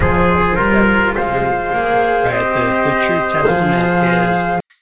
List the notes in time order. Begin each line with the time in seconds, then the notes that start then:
0.00 F3 F4 G#4 C5
0.55 G3 A#4
1.15 G#3 C5 F5
1.73 A#3 G#4
2.29 C4 G4 D#5
3.45 F3 G#4 F5